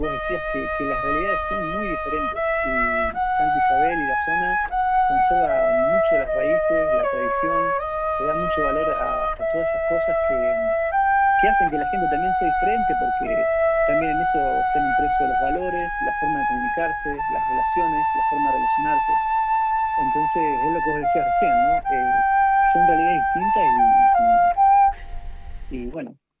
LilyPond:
\new Staff \with { instrumentName = "flute" } { \time 4/4 \tempo 4 = 77 dis''2. e''4 | fis''4 gis''4 fis''4 e''4 | dis''4 cis''4 dis''2 | e''2 g''4 fis''4~ |
fis''4 e''4 fis''2 | gis''2 a''2~ | a''2. f''4 | g''2 a''8 g''8 f''8 g''8 | }